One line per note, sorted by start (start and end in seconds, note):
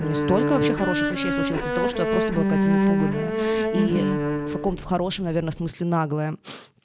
0.00 0.78 D3
0.80 1.14 D4
1.14 1.53 C#4
1.60 1.93 B3
1.93 2.32 A3
2.34 3.12 G3
3.12 3.89 A3
3.89 4.66 D3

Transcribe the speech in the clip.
Мне столько вообще хороших вещей случилось из-за того, что я просто была какая-то непуганная. И mm-hmm. в каком-то в хорошем, наверное, смысле наглая.